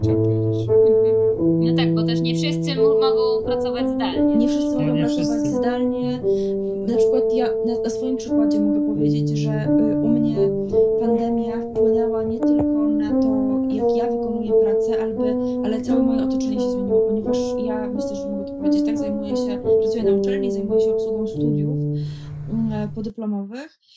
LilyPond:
\new Staff \with { instrumentName = "tuba" } { \time 4/4 \tempo 4 = 87 a,4 a4 e2 | a4 b8 c'8 d'2 | b4 g4 a2 | d'4 d4 d'4 g8 a8 |
ais4 a4 d'4 c'4 | ais4 a4 b4 c'4 | b8 a8 b4 cis'4 d'8 cis'8 | b8 a8 g4 a4 d4 | }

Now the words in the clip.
chciałem powiedzieć. Mhm. No tak, bo też nie wszyscy m- mogą pracować zdalnie. Nie wszyscy No, mogą nie pracować wszyscy. zdalnie. Na przykład ja na, na swoim przykładzie mogę powiedzieć, że y, u mnie pandemia wpłynęła nie tylko na to, jak ja wykonuję pracę, alby, ale całe moje otoczenie się zmieniło, ponieważ ja myślę, że mogę to powiedzieć tak, zajmuję się, pracuję na uczelni, zajmuję się obsługą studiów podyplomowych